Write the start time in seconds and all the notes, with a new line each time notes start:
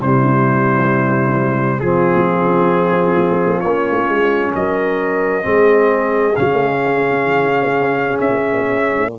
0.00 C3 G3 E4 C5
1.80 F3 C4 F4 G#4
3.60 A#3 C#5
3.66 C#4
4.07 G#3
4.54 F#3 A#4 D#5
5.42 G#3 C4 G#4
6.35 C#3 C#4 F5
8.20 C#4 E5